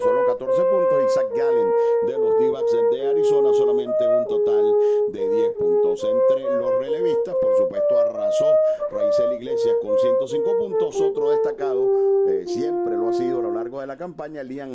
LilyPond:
\new Staff \with { instrumentName = "horn" } { \time 4/4 \tempo 4 = 140 b'4 c''2 ais'4~ | ais'4 a'4 ais'4 gis'4~ | gis'4 dis''4 gis'2 | ais'4 gis'4 c''4 cis''8 c''8 |
ais'4 c''4 d''4 dis''4~ | dis''8 d''16 c''16 d''4 ais'4 c''4 | ais'4 a'8 g'8 a'4 g'4~ | g'4 f'2. | }